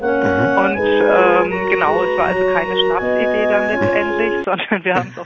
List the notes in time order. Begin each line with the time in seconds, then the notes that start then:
0.00 A#3 C#4 C#5 F#5
0.73 G#3 D#4 B4 G#5
1.13 F4
1.48 F#3 F#4 A#4 A#5
1.84 G#3 B4
2.26 F#3 C#5
2.64 A#4
2.96 B3 D#5 G#5
3.72 C#4 F4 C#5
4.07 G#4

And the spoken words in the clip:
Mhm. Und ähm, genau, es war also keine Schnapsidee dann letztendlich, sondern wir haben es auch